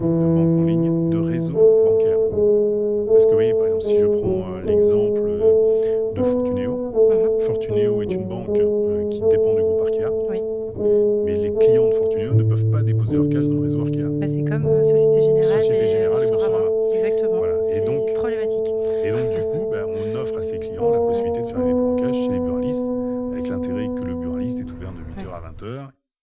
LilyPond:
\new Staff \with { instrumentName = "tuba" } { \time 4/4 \tempo 4 = 78 e2 a4 gis4 | a4 gis8 fis8 gis4 a4 | b4 a4 gis8 fis8 gis4 | a2 gis4 a4 |
a,4 d2 a4~ | a1~ | a2. ais4 | b1 | }